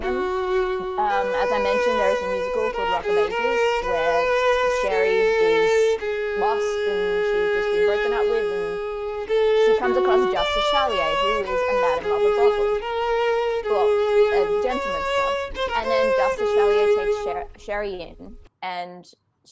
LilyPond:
\new Staff \with { instrumentName = "violin" } { \time 4/4 \tempo 4 = 110 fis'2 b'2~ | b'4 ais'8 gis'8 ais'4 b'4~ | b'4 a'2 gis'4~ | gis'1~ |
gis'4 a'4 fis'4 d''4 | cis''4 b'4 gis'4. ais'8~ | ais'4 gis'2 cis''4~ | cis''8 c''16 ais'16 c''4 gis'2 | }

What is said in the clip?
them. Um, as I mentioned, there is a musical called Rock of Ages where Sherrie is lost and she's just been broken up with, and she comes across Justice Charlier, who is a madam of a brothel. Well, a gentleman's club. And then Justice Charlier takes Sher- Sherrie in, and